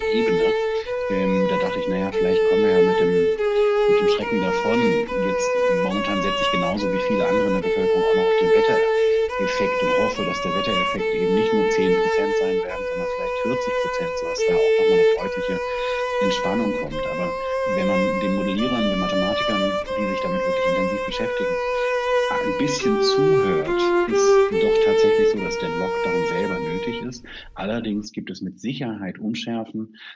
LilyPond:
\new Staff \with { instrumentName = "violin" } { \time 4/4 \tempo 4 = 71 a'4 b'4. a'4. | gis'4 ais'4 b'4 cis''4 | b'4 a'2 b'4 | cis''4 a'2 b'4~ |
b'4 a'4 b'2 | c''2 d''4. c''8~ | c''4 b'2 g'4 | f'8 g'8 a'4 ais'2 | }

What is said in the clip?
Ebene. Ähm, da dachte ich, naja, vielleicht kommen wir ja mit dem, mit dem Schrecken davon. Jetzt momentan setze ich genauso wie viele andere in der Bevölkerung auch noch auf den Wettereffekt und hoffe, dass der Wettereffekt eben nicht nur zehn Prozent sein werden, sondern vielleicht 40 Prozent, sodass da auch nochmal eine deutliche Entspannung kommt. Aber wenn man den Modellierern, den Mathematikern, die sich damit wirklich intensiv beschäftigen, ein bisschen zuhört, ist doch tatsächlich so, dass der Lockdown selber nötig ist. Allerdings gibt es mit Sicherheit Unschärfen.